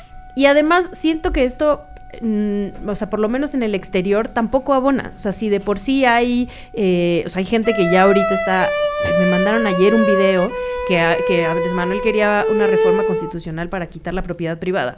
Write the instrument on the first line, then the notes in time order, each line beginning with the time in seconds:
violin
0.00 F#5
7.64 E5
8.59 D5
9.52 C#5
10.48 B4
12.36 A4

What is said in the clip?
Y además siento que esto mm, o sea, por lo menos en el exterior, tampoco abona. O sea, si de por sí hay, eh, o sea, hay gente que ya ahorita está me mandaron ayer un video que, que, Andrés Manuel quería una reforma constitucional para quitar la propiedad privada.